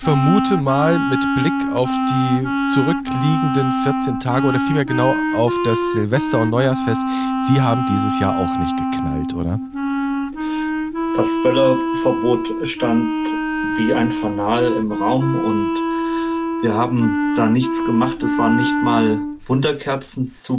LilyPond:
\new Staff \with { instrumentName = "clarinet" } { \time 4/4 \tempo 4 = 99 c'4 cis'2 c'4 | cis'4 c'2 cis'4 | dis'4 f'4 dis'8. cis'16 c'4~ | c'1 |
cis'4 dis'4 e'2~ | e'4 dis'2. | e'8 dis'8 e'2. | d'4 e'4 d'2 | }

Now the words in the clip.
vermute mal mit Blick auf die zurückliegenden 14 Tage oder vielmehr genau auf das Silvester- und Neujahrsfest, Sie haben dieses Jahr auch nicht geknallt, oder? Das Böllerverbot stand wie ein Fanal im Raum und wir haben da nichts gemacht. Es waren nicht mal Wunderkerzen zu